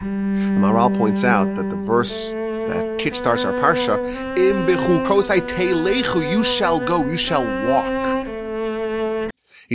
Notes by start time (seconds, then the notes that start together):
0.00 G3
2.08 A3
3.10 B3
4.14 C4
5.17 B3
7.26 C4
8.26 A3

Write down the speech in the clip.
The Maharal points out that the verse that kickstarts our parsha, Im kosai telechu, you shall go, you shall walk. He